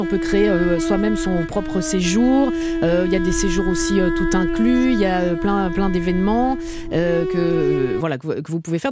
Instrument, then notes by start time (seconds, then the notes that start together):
viola
0.00 E4
1.51 D#4
2.03 E4
7.02 F#4